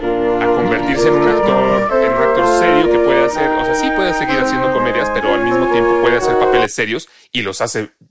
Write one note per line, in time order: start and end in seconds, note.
0.00 0.95 A#2
0.00 0.95 D4
0.00 0.97 F4
0.00 0.94 A#4
0.94 1.19 A#3
0.94 1.42 F4
0.94 1.68 A#4
0.94 1.88 D5
1.19 1.40 A3
1.40 1.88 G3
1.40 1.65 G4
1.65 1.88 A#4
1.65 1.90 D5
1.88 2.14 C4
1.88 2.13 A4
1.88 2.82 C5
1.88 2.36 E5
2.15 2.39 A#3
2.15 2.35 G4
2.35 2.83 A3
2.35 3.29 F4
2.35 2.84 F5
2.82 3.30 A#3
2.82 4.25 A#4
2.82 3.32 D5
3.29 3.77 D#3
3.29 5.19 D#4
3.29 4.77 G5
3.77 4.25 D#4
4.27 4.74 C4
4.27 5.22 C5
4.74 5.21 G#3
4.74 6.19 G#5
5.21 5.45 C#4
5.21 6.17 F4
5.21 6.43 C#5
5.49 5.68 C4
5.68 6.16 A#3
6.17 6.65 D#3
6.17 6.65 F#4
6.17 6.65 F#5
6.43 6.65 C5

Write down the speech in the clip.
a convertirse en un actor, en un actor serio que puede hacer, o sea, sí puede seguir haciendo comedias, pero al mismo tiempo puede hacer papeles serios y los hace,